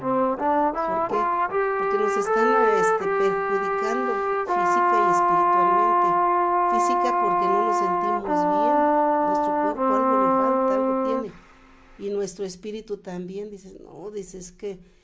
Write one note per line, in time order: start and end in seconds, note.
0.00 0.38 C4
0.38 0.73 D4
0.73 1.11 E4
1.12 1.49 F4
1.50 2.25 G4
2.25 3.00 A4
3.00 4.47 G4
4.47 8.22 F4
8.26 9.75 D4
9.75 11.25 C4